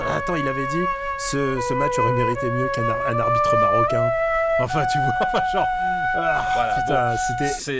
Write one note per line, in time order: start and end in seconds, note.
0.00 1.55 C#5
1.56 2.34 B4
2.34 3.11 C#5
3.11 3.87 D5
3.87 4.65 E5
4.67 7.59 F#5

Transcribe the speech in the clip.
Euh, attends, il avait dit ce, ce match aurait mérité mieux qu'un un arbitre marocain. Enfin, tu vois, enfin, genre. Ah, voilà, putain, c'était.